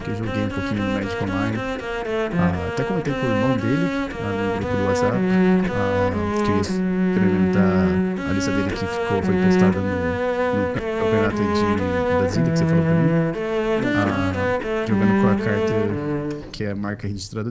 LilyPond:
\new Staff \with { instrumentName = "cello" } { \time 4/4 \tempo 4 = 117 ais8 c'8 cis'8 c'8 ais8 cis'8 c'8 ais8 | a8 f8 ais4 c'4 cis'4 | ais4 b4 fis4 b4 | gis4 fis2. |
cis'4 ais4 fis4 b4~ | b4 a4 gis4 b4 | e2 a4 d'8 cis'8 | b8 a8 g4 a4 d4 | }